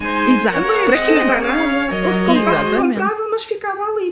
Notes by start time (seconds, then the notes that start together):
0.00 G#3 D#4 C5 G#5
0.46 A#3 A#4 C#5 F#5
0.92 C4 G#4 D#5
1.39 C#4 C#5 F5
1.89 F#3 A#4 D#5
2.34 G#3 G#4 C5
2.62 F#4